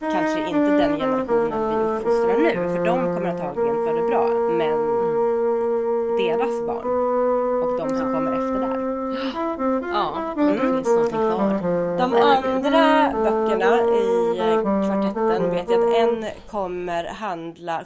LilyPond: \new Staff \with { instrumentName = "bassoon" } { \time 4/4 \tempo 4 = 119 dis'4 d'4 c'8 ais8 a4 | ais4 f2 ais4~ | ais1~ | ais4. b2 c'8~ |
c'2~ c'8 e'8 c'8 f'8 | e'8 d'8 c'8 ais8 a8 g8 f4 | ais8 c'8 cis'4 a4 ais4~ | ais8 a8 g4 a8 f8 ais4 | }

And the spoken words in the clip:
kanske inte den generationen vi uppfostrar nu för de kommer antagligen för det bra men deras barn och de som Ja. kommer efter där. Ja, om Mm. det finns någonting kvar. De Herregud. andra böckerna i kvartetten vet jag att en kommer handla,